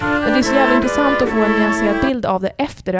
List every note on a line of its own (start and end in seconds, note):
0.00 0.40 D4
0.00 0.41 D4
0.00 0.20 F4
0.00 0.20 A4
0.20 0.41 G4
0.20 0.43 B4
0.40 0.81 A3
0.40 0.83 E4
0.40 0.82 A4
0.40 0.84 C5
0.81 1.23 G#3
0.81 1.26 F4
0.81 1.24 B4
0.81 1.26 D5
1.26 2.09 A3
1.26 2.09 E4
1.26 1.89 A4
1.26 2.09 C#5
1.90 2.09 G4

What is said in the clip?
Men det är så jävla intressant att få en nyanserad bild av det efter det